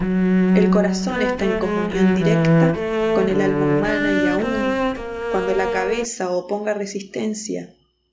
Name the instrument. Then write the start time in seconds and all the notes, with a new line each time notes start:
cello
0.00 F#3
1.11 B3
1.40 A3
1.62 G#3
1.93 F#3
2.20 E3
2.74 A3
3.31 D3
3.84 D4
4.42 C4
4.95 A#3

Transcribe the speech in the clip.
El corazón está en comunión directa con el alma humana y aún cuando la cabeza oponga resistencia,